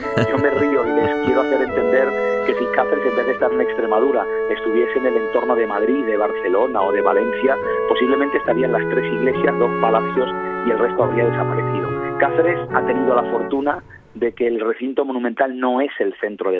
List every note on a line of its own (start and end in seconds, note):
0.00 0.84 C#4
0.00 0.85 E4
0.00 1.68 A4
0.00 0.86 E5
0.84 1.68 D4
0.84 1.70 D4
0.84 1.68 F#5
1.68 3.38 G#3
1.68 2.53 B3
1.68 3.37 B4
1.68 2.52 E5
2.53 9.29 E4
2.53 3.39 D5
3.39 6.77 A3
3.39 6.76 A4
3.39 6.78 C#5
6.76 7.61 G#3
6.76 8.03 B4
6.76 7.62 B4
7.62 8.45 A3
7.62 8.46 C#5
8.05 8.45 A4
8.45 9.29 E3
8.45 10.14 G#4
8.45 9.32 B4
9.30 10.15 F3
9.30 10.99 C#4
9.30 10.15 C#5
10.15 11.00 F#3
10.15 11.84 F#4
10.15 11.00 A4
11.00 11.84 B2
11.00 11.85 D4
11.00 12.69 G#4
11.84 12.69 C#3
11.84 12.24 C#4
11.84 12.68 F4
12.24 12.66 B3
12.69 13.54 F#3
12.69 13.54 A3
12.69 13.54 C#4
12.69 13.54 F#4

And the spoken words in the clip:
yo me río y les quiero hacer entender que si Cáceres, en vez de estar en Extremadura, estuviese en el entorno de Madrid, de Barcelona o de Valencia, posiblemente estarían las tres iglesias, dos palacios y el resto habría desaparecido. Cáceres ha tenido la fortuna de que el recinto monumental no es el centro de